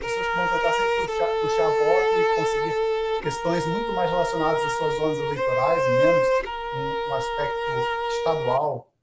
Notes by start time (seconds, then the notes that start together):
0.01 A#4
1.07 A4
3.23 A#4
5.36 C5
6.45 A#4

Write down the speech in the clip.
pessoas que vão tentar sempre puxar, puxar voto e conseguir questões muito mais relacionadas às suas zonas eleitorais e menos um, um aspecto estadual,